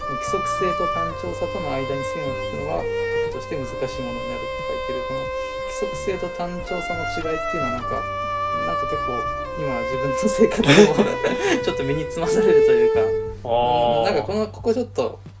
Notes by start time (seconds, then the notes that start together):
0.00 D5
1.10 C5
2.79 A#4
3.32 C5
6.67 F5
7.24 E5
7.81 D5
9.45 C5
10.59 B4
12.22 A4